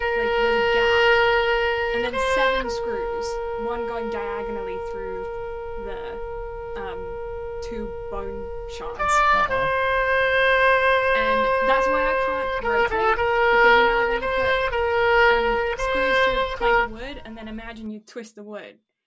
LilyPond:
\new Staff \with { instrumentName = "oboe" } { \time 4/4 \tempo 4 = 114 ais'1 | c''4 ais'2.~ | ais'1~ | ais'1~ |
ais'4 d''4 c''2~ | c''1 | ais'8 a'8 ais'2 c''4 | ais'2 c''4. ais'8 | }